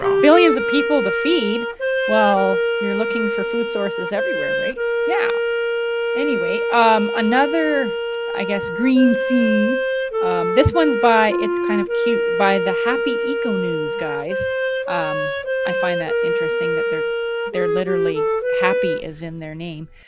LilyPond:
\new Staff \with { instrumentName = "clarinet" } { \time 4/4 \tempo 4 = 101 g'8 a'8 ais'2 c''4 | ais'2. c''4 | ais'1~ | ais'2. c''4~ |
c''4 a'4 ais'4 f'4 | ais'1 | c''4 cis''4 c''4 ais'4~ | ais'4. gis'8 g'8 a'8 b'4 | }